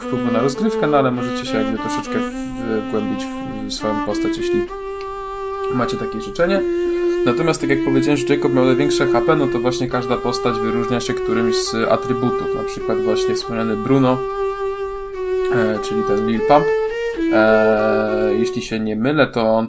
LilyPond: \new Staff \with { instrumentName = "viola" } { \time 4/4 \tempo 4 = 103 b4 a4 b8 c'8 d'8 b8 | c'2~ c'8 d'8 e'8 f'8 | g'2. f'4~ | f'4 e'4 f'2~ |
f'4 g'2 fis'4 | g'2 fis'4 g'4~ | g'2 fis'4 g'4 | a'4 ais'8 e'8 a'8 g'8 fis'4 | }